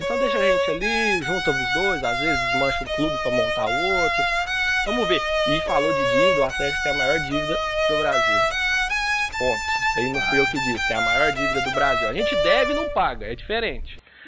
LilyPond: \new Staff \with { instrumentName = "violin" } { \time 4/4 \tempo 4 = 148 cis''2 gis''4 fis''4~ | fis''4 f''2 dis''4~ | dis''4 f''2 fis''4 | dis''2 cis''2 |
fis''2 dis''2 | e''4 fis''4 gis''4 a''4~ | a''4 g''4 a''8 g''8 f''4 | e''8 f''16 g''16 e''4 d''2 | }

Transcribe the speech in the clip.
Então deixa a gente ali, junta os dois, às vezes desmancha um clube para montar o outro. Vamos ver. E falou de dívida, o Atlético tem a maior dívida do Brasil. Ponto. Isso aí não fui eu que disse. Tem a maior dívida do Brasil. A gente deve e não paga, é diferente.